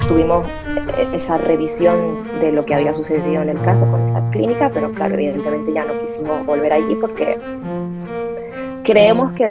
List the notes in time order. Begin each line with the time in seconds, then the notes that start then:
0.00 A#3
0.45 D#4
0.64 D4
0.91 C4
1.34 A#3
1.80 A3
2.25 A#3
2.70 D#3
3.15 F3
3.57 A#2
4.49 A#3
4.72 A3
4.94 G3
5.37 A3
5.80 A#3
6.27 C4
6.48 A#3
6.71 A3
7.18 A#3
7.40 C4
7.62 F3
8.06 A#3
8.50 C4
8.97 F3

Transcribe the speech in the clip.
tuvimos esa revisión de lo que había sucedido en el caso con esa clínica, pero claro, evidentemente ya no quisimos volver allí porque creemos que